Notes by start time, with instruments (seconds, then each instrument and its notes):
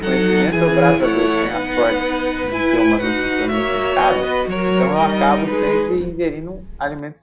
0.00 cello F#3, viola D#4, violin A4 F#5
0.51 cello E3, viola E4, violin G#4 G#5
1.00 cello A3, violin C#5 F#5
1.49 cello B3, viola D#4, violin B4
2.50 cello E4, viola E4, violin G#5
2.98 cello D#4, viola F#4, violin F#5
3.48 cello A#3, violin C#5 E5
3.96 cello B3, violin D#5
4.23 violin B4
4.47 cello F#3, violin A#4 C#5
4.95 cello G3, viola D#4, violin D#5
5.46 cello G#3, violin G#4 B4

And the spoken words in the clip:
conhecimento, eu, graças a Deus, tenho a sorte de ter uma nutricionista em casa, então eu acabo sempre ingerindo alimentos